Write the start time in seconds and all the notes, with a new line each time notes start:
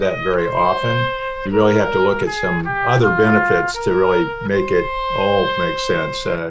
0.00 D#5
0.36 C5
1.51 A#4
2.25 G#4
2.64 G4
3.01 F4
3.74 A#4
4.52 C5